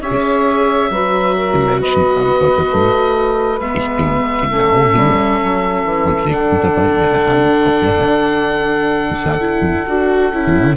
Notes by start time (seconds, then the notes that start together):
0.00 C#4 G#4 C#5 E5
0.90 F#3 F#4 B4
1.36 A#4
1.79 B3 B4 D#5
2.71 A3
3.60 G#3 B3 E5
4.50 A3 C#4 A4
4.95 G3
5.43 F#3
5.83 E3
6.28 D3 D4 F#5
9.40 E4
9.86 D4 F#4
10.31 C#4 E4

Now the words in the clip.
bist. Die Menschen antworteten, ich bin genau hier und legten dabei ihre Hand auf ihr Herz. Sie sagten, genau